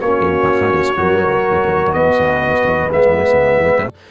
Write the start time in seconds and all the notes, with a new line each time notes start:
0.00 A#3 C#4 F#4 C#5
0.96 F#3 F#4 A#4
1.93 B3 B4 D#5
2.91 G#3 B3 E5